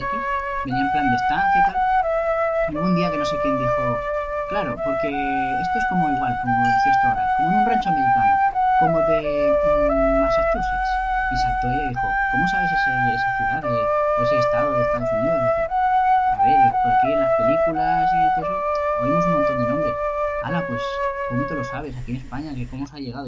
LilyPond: \new Staff \with { instrumentName = "flute" } { \time 4/4 \tempo 4 = 88 cis''4 fis''4 g''8 fis''8 e''4 | d''2. e''8 fis''8~ | fis''4. g''4 fis''4 g''8~ | g''8 fis''8 e''8 d''4 e''4 fis''8~ |
fis''4. g''2~ g''8 | d''2 e''4 fis''4 | g''8 fis''8 e''4 fis''4 d''4~ | d''2 cis''2 | }